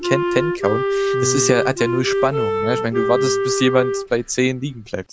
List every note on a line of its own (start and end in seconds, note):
0.00 0.58 F4
0.59 1.74 G4
1.75 2.02 F4
2.02 2.30 G4
2.30 2.88 A4
2.91 4.06 G4